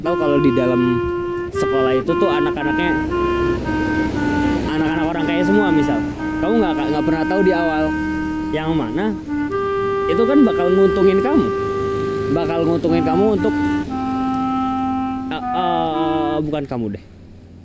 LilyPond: \new Staff \with { instrumentName = "clarinet" } { \time 4/4 \tempo 4 = 117 f'2. g'4 | f'4 dis'4 f'4 dis'4 | d'4 dis'4 d'2 | dis'1~ |
dis'2 d'8 g'4.~ | g'1~ | g'4 c'4 d'4 c'4~ | c'2 b4 e'4 | }